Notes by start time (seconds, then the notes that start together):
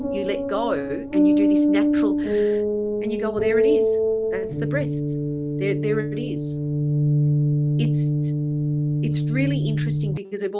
0.00 C#4
1.11 D4
2.24 G#3
3.38 A3
4.50 D3